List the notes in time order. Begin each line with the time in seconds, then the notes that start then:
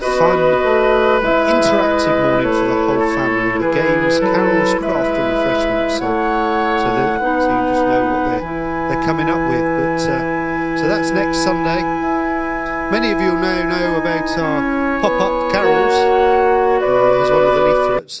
0.00 B3 F#4 B4 D#5
0.63 A3
1.21 G#3 E4 E5
1.81 D#5
2.42 A3 C#5
2.99 A4
3.60 E3 G#4 B4
4.20 F#3 A4
4.79 G#3 B4 E5
5.98 A3 C#5 F#5
7.19 B3 D#4 B4
8.39 E3 E4 G#5
12.00 E4
13.81 D#4
14.39 C#4 C#5
15.01 B3
15.59 A#3 F#4 F#5
16.80 B3 B4 D5